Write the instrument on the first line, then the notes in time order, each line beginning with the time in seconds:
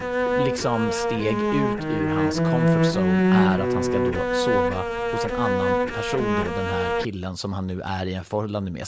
cello
0.00 B3
0.60 A#3
1.19 G#3
1.78 D#3
2.35 E3
2.93 F#3
3.53 B2
4.15 B3
4.72 A#3
5.29 B3
5.89 A#3
6.18 G#3
6.45 A#3